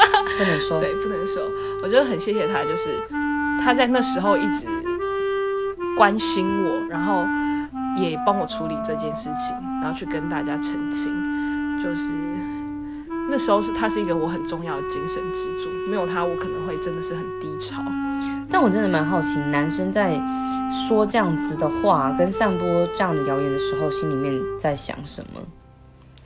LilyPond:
\new Staff \with { instrumentName = "clarinet" } { \time 4/4 \tempo 4 = 78 g'2. a'4 | d'4 c'8 d'8 e'16 f'16 g'4 f'8 | e'4 d'4 c'8 b8 a4 | b8 c'8 d'2.~ |
d'4 e'2 fis'4~ | fis'2. cis'4 | d'2 c'4. d'8 | e'8 c'8 a'4 g'2 | }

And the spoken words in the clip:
不能说。对，不能说，我就很谢谢她，就是她在那时候一直关心我，然后也帮我处理这件事情，然后去跟大家澄清，就是。那时候是她是一个我很重要的精神支柱，没有她我可能会真的是很低潮。但我真的蛮好奇，男生在说这样子的话，跟散播这样的谣言的时候，心里面在想什么？